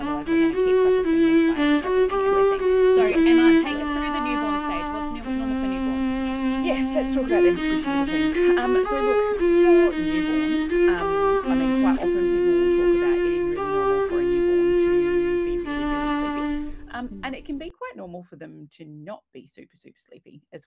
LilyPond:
\new Staff \with { instrumentName = "viola" } { \time 4/4 \tempo 4 = 115 d'8 e'8 fis'4 e'4 d'8 fis'8 | g'4 fis'4 e'4 d'4~ | d'2 c'2~ | c'2 f'8 dis'8 cis'8 dis'8 |
f'8 fis'8 gis'4 f'4 dis'4~ | dis'8 f'8 g'4 c'4 f'4~ | f'2 g'4 f'4~ | f'2 d'2 | }